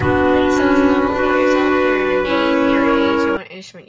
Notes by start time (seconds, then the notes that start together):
0.00 B3 D4 F#4 B4
0.55 C#4
1.12 D4 F#4 B4
2.23 C#4 E4
2.30 C#5
2.83 A#4